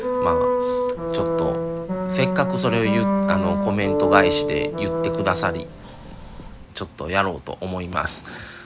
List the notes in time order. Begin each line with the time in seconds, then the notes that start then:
0.00 B3
0.95 E3
1.87 F#3
2.83 G3
3.81 D3
4.70 E3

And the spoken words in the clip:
まあちょっとせっかくそれを言あのコメント返しで言ってくださりちょっとやろうと思います。